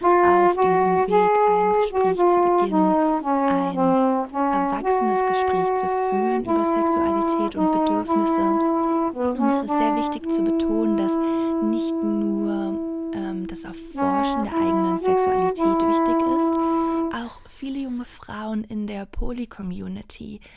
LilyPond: \new Staff \with { instrumentName = "saxophone" } { \time 4/4 \tempo 4 = 112 f'4 fis'4 gis'4. fis'8 | f'4 dis'4 cis'4 c'4 | cis'4 fis'2. | e'2 dis'4 e'4~ |
e'4 b8 cis'8 d'4 e'4~ | e'1~ | e'2 cis'4 e'4 | fis'4 e'2. | }